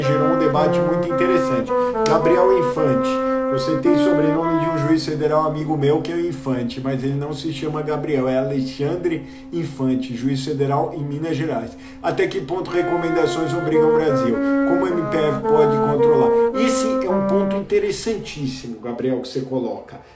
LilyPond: \new Staff \with { instrumentName = "bassoon" } { \time 4/4 \tempo 4 = 109 c'4 f4 c'4 b8 a8 | b4 c'2 d'4 | e'4 c'2.~ | c'1~ |
c'1~ | c'2. f'4~ | f'4 ais8 c'8 cis'4 gis4 | a4 ais4 c'4 g4 | }